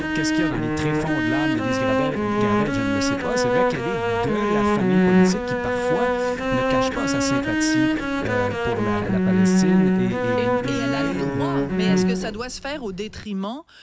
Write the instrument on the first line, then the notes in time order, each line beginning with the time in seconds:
cello
0.00 D#4
0.56 D#3
1.06 D#4
1.58 C4
2.14 G#3
2.66 C#4
3.21 B3
3.75 A#3
4.27 G#3
4.80 F#3
5.31 B3
6.38 C4
6.94 C#4
7.43 D#4
7.99 C#4
8.27 B3
8.51 A#3
8.76 G#3
9.08 F#3
10.11 B3
10.64 C#4
11.15 C#3
11.68 F#3